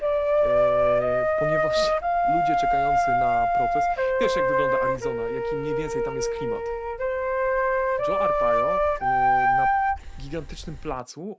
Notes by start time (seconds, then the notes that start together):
0.00 D5
0.99 D#5
2.00 F5
3.96 C5
5.00 A#4
6.99 C5
7.98 D5
8.99 G5